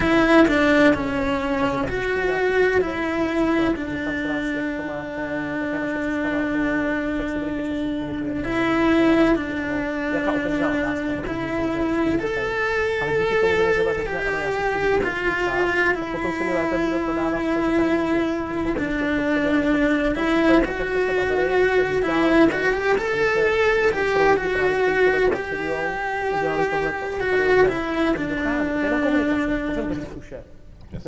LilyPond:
\new Staff \with { instrumentName = "cello" } { \time 4/4 \tempo 4 = 64 e'8 d'8 cis'4 fis'4 e'4 | d'1~ | d'4 e'4 d'2 | e'4 a'2 g'4 |
f'4 e'2. | d'4. e'8 fis'4. e'8 | fis'16 g'16 a'4 g'8 fis'4 g'4~ | g'4 fis'8 e'8 d'2 | }